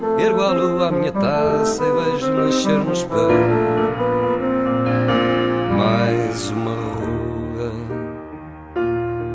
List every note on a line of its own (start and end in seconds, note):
0.00 0.43 A3
0.46 0.89 C4
0.89 1.10 F3
1.13 1.32 G3
1.32 1.75 A3
1.77 2.19 B3
2.19 2.62 C4
2.63 2.84 G3
2.84 3.06 F3
3.09 3.48 E3
3.48 3.91 A3
3.96 4.39 B3
4.39 5.68 C4
5.68 6.11 G3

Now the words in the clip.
ergo a lua a minha taça e vejo nascer no espelho mais uma ruga.